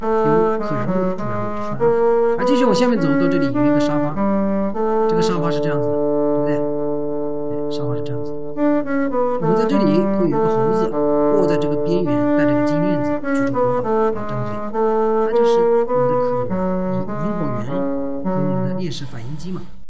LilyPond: \new Staff \with { instrumentName = "bassoon" } { \time 4/4 \tempo 4 = 102 a4 gis8 fis8 gis4 ais4 | b4 cis'4 d'4 g4 | a4 d2.~ | d2~ d8 d'8 cis'8 b8 |
a8 g4 a4 d4.~ | d8 d'2 cis'8 b8 a8 | gis4 a4 ais4 b4 | fis4 gis4 cis4 fis4 | }